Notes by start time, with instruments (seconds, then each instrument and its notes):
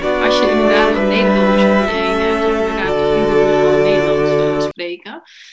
0.00 cello B3, viola D4, violin F#4 D5
0.49 cello A3
0.93 cello G3, violin B4 E5
1.86 cello A3, viola C#4, violin A4
2.83 cello D3, viola F#4, violin D5